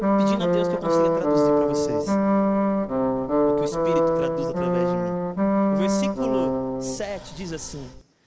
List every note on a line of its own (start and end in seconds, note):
0.00 0.38 G3
0.38 0.80 F3
0.81 1.21 E3
1.21 2.03 D3
2.06 2.87 G3
2.87 3.27 C3
3.27 3.68 D3
3.71 4.52 E3
4.52 5.35 F3
5.35 6.14 G3
6.14 6.96 C3